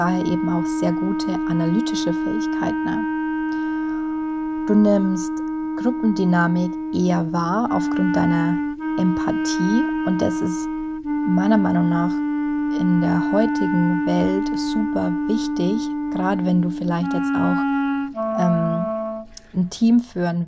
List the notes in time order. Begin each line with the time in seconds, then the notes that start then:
0.00 D#4
7.64 D4
8.76 D#4
11.01 D4
16.98 C#4
18.12 A3